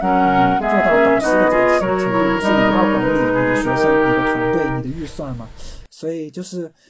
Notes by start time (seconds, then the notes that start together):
0.00 F#3 C#4 A#4 F#5
0.58 G#3 B3 G#4 E5
0.87 A#3 C#4
1.20 B3 D#4 F#4 D#5
1.50 F4 G#4
1.80 F#3 F#4 A#4 C#5
2.09 E4
2.40 G3 D#4 D#5
2.70 C#5
3.01 G#3 B4
3.34 G#4
3.62 D#3 G4 A#4